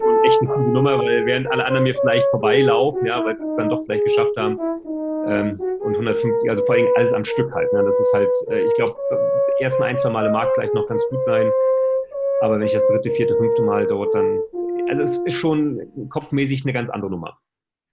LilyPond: \new Staff \with { instrumentName = "horn" } { \time 4/4 \tempo 4 = 124 a'4 gis'2 ais'8 c''8 | cis''4 gis'4 fis'8 e'8 dis'4 | gis'4 fis'8 e'8 dis'4. fis'8 | gis'8 ais'4 b'4. ais'8 b'8~ |
b'4. ais'4 cis''4. | c''8 cis''8 dis''8 c''8 gis'8 ais'8 c''4~ | c''4 cis''4 c''4 ais'4~ | ais'4 a'4 f'2 | }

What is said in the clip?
echt eine gute Nummer, weil während alle anderen mir vielleicht vorbeilaufen, ja, weil sie es dann doch vielleicht geschafft haben, ähm, und 150, also vor allem alles am Stück halt. Ne? Das ist halt, äh, ich glaube, die ersten ein, zwei Male mag vielleicht noch ganz gut sein, aber wenn ich das dritte, vierte, fünfte Mal dort dann, also es ist schon kopfmäßig eine ganz andere Nummer.